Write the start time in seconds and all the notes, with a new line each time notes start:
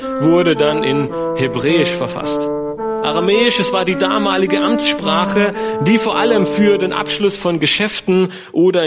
0.00 C4
0.53 A3
1.08 E3
1.66 F3
2.19 D3
2.76 A3
3.30 B3
3.88 C#4
4.46 D4
5.01 G3
5.53 A3
6.09 D3